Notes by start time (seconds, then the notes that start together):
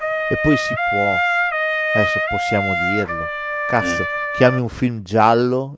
0.00 D#5
0.76 F5
1.51 D#5
2.27 F5
3.08 D5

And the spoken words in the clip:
E poi si può. Adesso possiamo dirlo. Cazzo, chiami un film giallo?